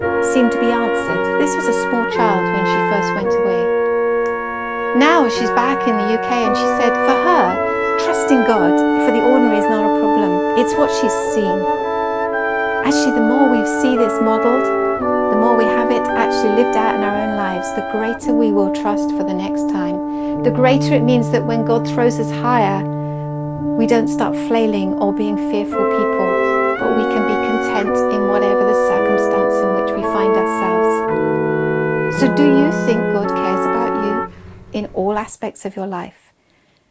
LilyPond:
<<
  \new Staff \with { instrumentName = "trumpet" } { \time 4/4 \tempo 4 = 56 ais'2 c''4 cis''4~ | cis''2 d''4 e''8 fis''16 g''16 | fis''4 a''2~ a''8 g''8 | fis''4 e''4 d''4 g''4~ |
g''4 fis''2.~ | fis''1 | e''4 fis''4 d''2 | cis''4 b'2 a'4 | }
  \new Staff \with { instrumentName = "horn" } { \time 4/4 f'4 ais'4 a'4 ais'4~ | ais'2 b'4 a'4~ | a'1~ | a'4. g'8 fis'4 g'4 |
a'1~ | a'1~ | a'8 g'8 fis'2 e'4~ | e'4 fis'4 gis'4 fis'4 | }
  \new Staff \with { instrumentName = "trombone" } { \time 4/4 cis'2 f'2~ | f'4 fis'2 e'4 | d'2 e'8 d'8 e'4 | d'4 cis'4 d'2 |
e'4 d'2.~ | d'1 | c'4 cis'4 b2 | a2 gis4 cis'4 | }
  \new Staff \with { instrumentName = "tuba" } { \time 4/4 ais4 fis4 f4 ais4~ | ais4 fis4 b4 cis'4 | d'2 cis'2 | d'4 a4 b2 |
cis'4 d'2 d4~ | d2 d'2 | a4 ais4 b4 gis4 | a4 dis4 f4 fis4 | }
>>